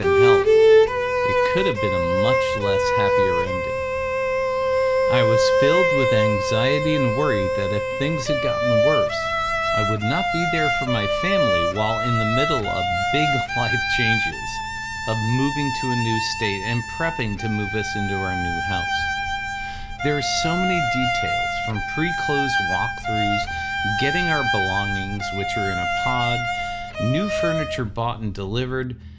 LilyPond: \new Staff \with { instrumentName = "violin" } { \time 4/4 \tempo 4 = 69 g'8 a'8 b'4 c''4 b'4 | c''1~ | c''4. d''4 e''4 f''8~ | f''8 d''4 e''4 f''4 g''8~ |
g''8 a''2.~ a''8 | g''2. f''4~ | f''4 g''4. f''8 g''4~ | g''4 f''2 dis''4 | }